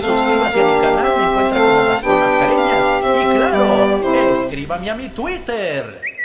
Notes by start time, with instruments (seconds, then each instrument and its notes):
0.00 bassoon A3, saxophone C4 A4, violin F5
0.51 bassoon A#3, saxophone D4 G4
1.00 bassoon C4, saxophone C4, violin E5
1.52 bassoon A3, saxophone A4, violin F5
2.01 bassoon B3, saxophone D4 G4, violin G5
2.56 violin F5
3.01 bassoon C4, saxophone C4, violin E5
3.51 bassoon G3, saxophone B3, violin D5
4.01 bassoon C3, saxophone E4, violin C5